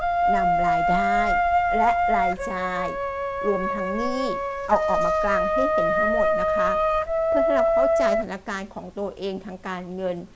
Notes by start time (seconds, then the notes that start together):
0.00 F5
2.36 C#5
4.68 D#5
7.05 E5